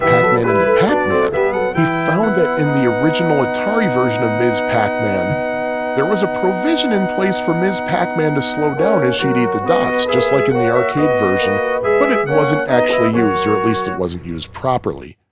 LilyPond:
<<
  \new Staff \with { instrumentName = "trumpet" } { \time 4/4 \tempo 4 = 137 e''4 b'4 d''4 e''8 fis''8 | g''4 fis''2.~ | fis''1~ | fis''1~ |
fis''1~ | fis''2 dis''4 e''4 | fis''8 e''8 dis''2 e''4 | fis''4 dis''4 cis''2 | }
  \new Staff \with { instrumentName = "horn" } { \time 4/4 g'8 a'8 b'4 fis'4 g'8 a'8 | b'1~ | b'1~ | b'1~ |
b'1 | cis''4 ais'4 b'2 | cis''4 b'2. | cis''4 b'4 ais'2 | }
  \new Staff \with { instrumentName = "trombone" } { \time 4/4 b4 e'4 d'8 c'8 b4 | e'2 dis'2~ | dis'1~ | dis'1~ |
dis'1 | cis'4 fis'2 gis'4 | fis'2. gis'4 | cis'4 dis'8 e'8 fis'2 | }
  \new Staff \with { instrumentName = "tuba" } { \time 4/4 e8 fis8 g8 a8 b8 a8 g8 fis8 | e4 b2.~ | b1~ | b1~ |
b1 | ais4 fis4 b4 ais8 gis8 | ais4 b4 ais4 gis4 | ais4 b4 fis2 | }
>>